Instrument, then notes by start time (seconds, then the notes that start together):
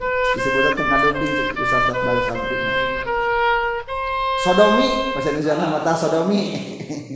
oboe
0.00 B4
0.36 C5
0.76 D5
1.14 C5
1.55 D5
1.93 B4
2.34 C5
3.05 A#4
3.87 C5